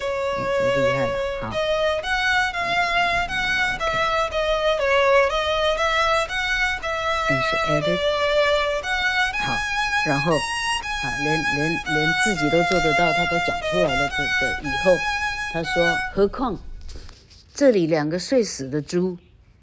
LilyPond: \new Staff \with { instrumentName = "violin" } { \time 4/4 \tempo 4 = 119 cis''2. dis''4 | fis''4 f''4. fis''4 e''8~ | e''8 dis''4 cis''4 dis''4 e''8~ | e''8 fis''4 e''2 d''8~ |
d''4. fis''4 gis''4.~ | gis''8 ais''4 gis''2 fis''8~ | fis''8 f''2~ f''8 dis''8 f''8 | fis''4 gis''2 fis''4 | }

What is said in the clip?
也这厉害了，好，呃，OK，and she added，好，然后。啊，连连连自己都做得到，他都讲出来了的的以后，他说：何况这里两个睡死的猪，